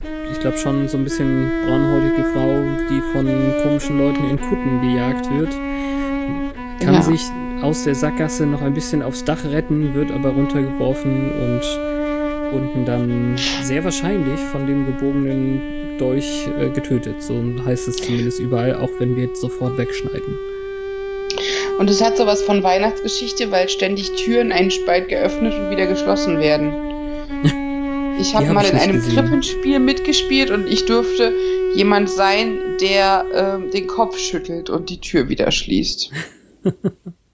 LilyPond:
\new Staff \with { instrumentName = "viola" } { \time 4/4 \tempo 4 = 55 dis'4 e'2 d'8 cis'8 | b4 cis'4 b2~ | b4 cis'4 d'2 | cis'2 d'2 |
fis'2 g'2~ | g'2 fis'4 d'4~ | d'4 cis'4 d'8 e'8 fis'4~ | fis'1 | }